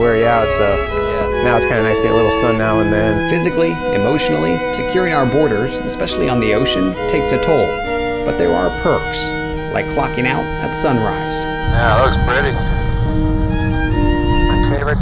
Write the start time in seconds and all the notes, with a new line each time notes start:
0.00 C#4 G#4 C#5 E5
0.87 G#3 B4
1.29 F#4 G#5
1.72 A3 E4 C#5 A5
2.60 E3 B4 G#5
3.46 B3 D#4 F#5
6.08 F#4 D#5
6.93 G#3 B4 F5
7.82 A#3 D4 A#4
8.25 F#5
8.70 D#3 D#4
9.56 G5
13.05 D#4
13.49 G#5
13.70 G5
13.88 D4 F4 A#5